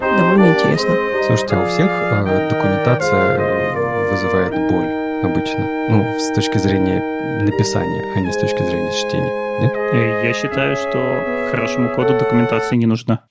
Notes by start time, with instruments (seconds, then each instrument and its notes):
0.00 tuba C4, trombone D#4, horn G4, trumpet C5
0.37 tuba A#3, trombone D4, trumpet D5
0.73 tuba G#3, trombone C4, horn C5, trumpet D#5
1.11 tuba G3, trombone D#4
1.47 tuba F3, trombone G#4, horn D5, trumpet F5
2.24 tuba D#3, trombone A#4, horn D#5, trumpet G5
2.62 horn D5
2.98 tuba G#3, trombone F4, horn C5, trumpet F5
3.38 trumpet D#5
3.73 tuba A#3, horn A#4, trumpet D5
4.50 tuba D#4, trombone D#4, trumpet G5
7.50 tuba G3, trumpet A#5
8.24 tuba G#3, horn C5, trumpet G#5
9.74 trombone G#4, trumpet D#5
10.50 tuba C#4, horn C#5, trumpet E5
11.25 tuba B3
11.99 tuba A3, trombone A4, trumpet F#5